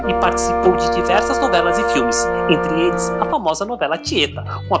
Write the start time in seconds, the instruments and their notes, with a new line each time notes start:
0.00 clarinet A#3, bassoon A#3, oboe F4, flute D5
2.23 clarinet F3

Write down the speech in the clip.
e participou de diversas novelas e filmes, entre eles a famosa novela Tieta, com a